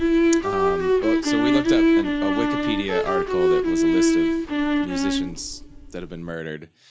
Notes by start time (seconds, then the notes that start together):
0.00 E4
0.42 G4
0.80 F#4
1.02 E4
1.24 D4
1.64 E4
2.03 D4
2.88 A4
3.05 G4
3.27 F#4
3.63 E4
4.49 D4
4.88 C#4